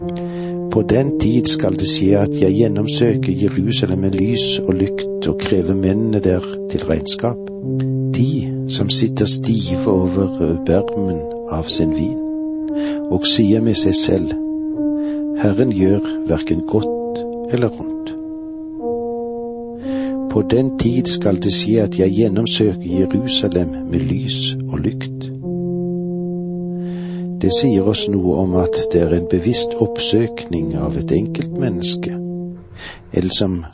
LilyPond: \new Staff \with { instrumentName = "tuba" } { \time 4/4 \tempo 4 = 59 f4 dis4 d4 c4 | g2.~ g8 c8~ | c4. c'4 ais4 dis'8~ | dis'8 d'4 dis'4 d'4 dis'8~ |
dis'8 ais4 dis'4 ais4 c'8~ | c'8 f2 c'4 c8~ | c4 f2 ais8 gis8 | a4 ais4 e4 f4 | }